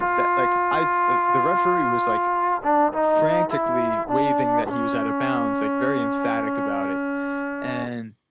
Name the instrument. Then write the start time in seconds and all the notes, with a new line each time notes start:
trombone
0.00 F4
2.63 D4
2.92 D#4
3.49 E4
4.07 D4
4.68 C#4